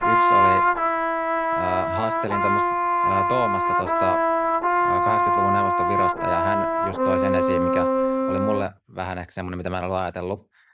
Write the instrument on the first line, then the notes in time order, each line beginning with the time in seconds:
trombone
0.01 F4
0.76 E4
2.31 F4
3.86 E4
4.62 F4
6.16 E4
6.93 C4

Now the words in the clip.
Yksi oli, äh, haastelin tuommoista äh, Toomasta tuosta äh, 80-luvun neuvoston virosta ja hän just toi sen esiin, mikä oli mulle vähän ehkä semmoinen, mitä mä en ollut ajatellut.